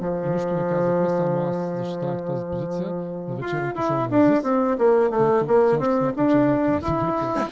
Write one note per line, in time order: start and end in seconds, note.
0.00 3.40 F3
3.40 3.74 F4
3.74 4.08 E4
4.10 4.43 D4
4.43 4.77 C4
4.78 5.10 A#3
5.10 5.44 A3
5.47 5.79 A#3
5.79 6.13 C4
6.16 6.81 D4
6.81 7.49 E4